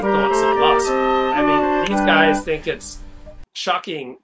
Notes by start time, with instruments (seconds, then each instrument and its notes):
0.00 bassoon G3, clarinet G4, oboe A#4, flute A#5
0.29 bassoon A3, oboe C5
0.55 bassoon A#3, oboe D5
0.83 bassoon C4, oboe D#5, flute A5
1.33 bassoon D4, clarinet F#4, oboe D5
1.61 oboe C5
1.87 bassoon G3, clarinet D4, oboe B4, flute G5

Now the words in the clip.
thoughts of lust. I mean, these guys think it's shocking